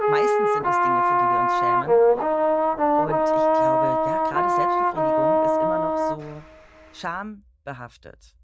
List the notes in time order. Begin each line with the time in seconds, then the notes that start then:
0.00 G#4
0.63 F4
1.86 A#3
2.21 D#4
2.77 D4
3.10 D#4
4.34 F4
4.95 D#4